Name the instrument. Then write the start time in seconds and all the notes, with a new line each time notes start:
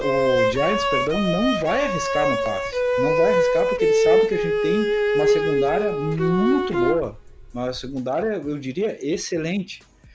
violin
0.00 C5
0.55 C#5
1.10 D#5
1.65 C#5
2.72 B4
3.78 A4
4.30 G#4
6.18 F#4
6.72 F4